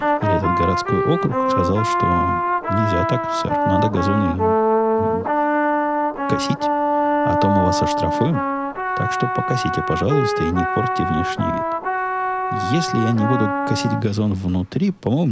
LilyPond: \new Staff \with { instrumentName = "trombone" } { \time 4/4 \tempo 4 = 137 d'8 dis'8 f'4 g'4 c'4 | f'2 e'2 | d'4 cis'4 a2 | d'2 cis'4 d'4~ |
d'2. cis'4 | fis'2. gis'4 | fis'2 e'4 fis'4~ | fis'2 cis'2 | }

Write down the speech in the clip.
или этот городской округ сказал, что нельзя так, сэр, надо газоны косить, а то мы вас оштрафуем. Так что покосите, пожалуйста, и не портите внешний вид. Если я не буду косить газон внутри, по-моему,